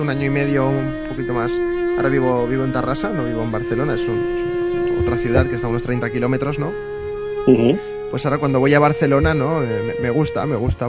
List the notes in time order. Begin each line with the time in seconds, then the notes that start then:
0.00 D#4
1.17 F4
2.36 D#4
3.51 F4
5.92 G#4
8.23 A#4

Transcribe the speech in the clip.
un año y medio, un poquito más, ahora vivo, vivo en Tarrasa, no vivo en Barcelona, es, un- es un- otra ciudad que está a unos 30 kilómetros, ¿no? Ujú. Pues ahora cuando voy a Barcelona, ¿no? Eh, Me, me gusta, me gusta